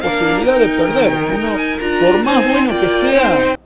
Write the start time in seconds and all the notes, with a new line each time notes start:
0.00 A#3 D4 A#4 F5
0.44 D#4 G5
0.89 D#3
1.34 D#4
1.57 G#5
1.80 D4 F4 A#5
2.23 C4 D#4 C5 G#5
2.68 A#3 F4 D5 G5
3.12 C4 D#4 C5